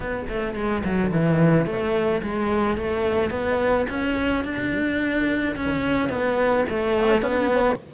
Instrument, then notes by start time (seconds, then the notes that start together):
cello
0.00 B3
0.28 A3
0.55 G#3
0.84 F#3
1.11 E3
1.65 A3
2.21 G#3
2.77 A3
3.30 B3
3.89 C#4
4.44 D4
5.56 C#4
6.09 B3
6.69 A3
7.21 B3